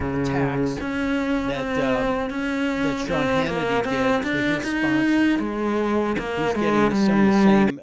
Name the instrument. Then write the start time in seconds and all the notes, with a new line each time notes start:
cello
0.00 C#3
0.80 C#4
1.54 C4
2.29 C#4
3.09 C4
3.47 A#3
3.84 C4
4.23 D4
4.63 D#4
5.39 G#3
6.18 A#3
6.55 G#3
6.91 G3